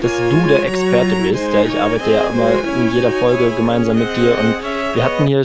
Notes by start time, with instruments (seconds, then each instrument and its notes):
0.00 cello A#3, viola F4, violin C#5 G#5
0.32 cello G#3
0.66 cello F#3, viola F#4, violin A#5
0.98 viola F4
1.18 viola E4
1.32 cello G#3, viola D#4, violin C5 G#5
1.67 cello A#3, violin C#5
1.98 cello C4, viola G#4, violin D#5
2.31 cello G#3, viola F#4, violin C5
2.62 cello C#4, viola E4, violin C#5
2.95 cello D#4, viola F#4
3.29 cello E4, viola G#4
3.67 cello C#4
3.93 cello C4, violin D#5 F#5
4.61 cello C#4, violin C#5 E5
4.94 cello B3, violin D#5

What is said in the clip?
dass du der Experte bist. Ja, ich arbeite ja immer in jeder Folge gemeinsam mit dir und wir hatten hier